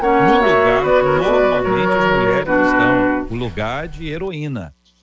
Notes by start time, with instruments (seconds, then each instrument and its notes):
0.00 bassoon A#3, clarinet C#4, oboe C#5, flute F#5
0.40 clarinet F#4, flute E5
0.82 bassoon B3, oboe B4, flute D5
1.01 oboe A#4, flute C#5
1.20 bassoon B2, oboe B4, flute D5
1.63 bassoon F#3, oboe A#4, flute C#5
2.44 bassoon B2, clarinet D4, oboe F#4, flute B4